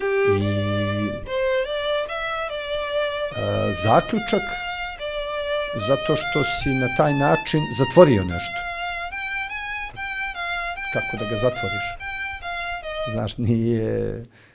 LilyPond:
\new Staff \with { instrumentName = "violin" } { \time 4/4 \tempo 4 = 145 g'4 d''2 c''4 | d''4 e''4 d''2 | dis''2 f''2 | d''2 dis''4 f''4 |
g''4 a''4 ais''2 | f''2 g''4 gis''4 | g''4 f''4 g''4 dis''4 | f''4 g''4 f''4 dis''4 | }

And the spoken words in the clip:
I a, zaključak zato što si na taj način zatvorio nešto. A Kako da ga zatvoriš? Znaš, nije,